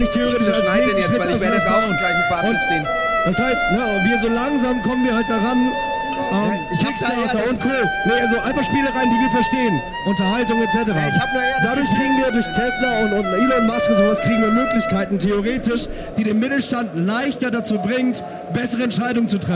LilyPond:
\new Staff \with { instrumentName = "violin" } { \time 4/4 \tempo 4 = 127 d''2. e''4 | f''4 g''4 e''4 f''4 | g''4 a''2.~ | a''1 |
g''2 a''2~ | a''4 ais''4 a''4 g''4~ | g''4 a''4 fis''2 | e''4 d''4 e''2 | }